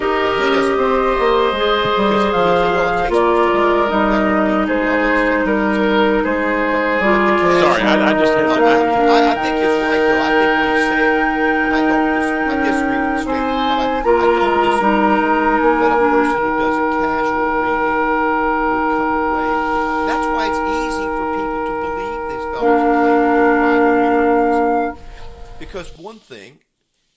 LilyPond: <<
  \new Staff \with { instrumentName = "flute" } { \time 4/4 \tempo 4 = 77 dis''2. f''4 | d''4 dis''4 c''4 ais'4 | c''4 d''4 dis''4 f''4 | g''1~ |
g''4 gis''4 ais''2 | gis''4 g''2.~ | g''1~ | g''4 f''2. | }
  \new Staff \with { instrumentName = "oboe" } { \time 4/4 ais'4 c''2. | ais'2 gis'4 ais'4 | gis'2 ais'2~ | ais'1~ |
ais'4 c''4 ais'2~ | ais'1~ | ais'1~ | ais'1 | }
  \new Staff \with { instrumentName = "clarinet" } { \time 4/4 g'2 gis'2 | f'4 dis'2.~ | dis'4 f'4 dis'4. d'8 | dis'1~ |
dis'2 f'4 dis'4~ | dis'8 d'8 dis'2.~ | dis'1~ | dis'4 d'2. | }
  \new Staff \with { instrumentName = "bassoon" } { \time 4/4 dis'8 cis'8 c'8 ais8 gis8 g8 f4 | ais8 gis8 g4 gis4 g4 | gis4 g8 f8 g8 dis8 ais4 | dis2. dis'4 |
cis'4 c'4 ais8 gis8 g8 gis8 | ais4 dis2.~ | dis1~ | dis4 ais2. | }
>>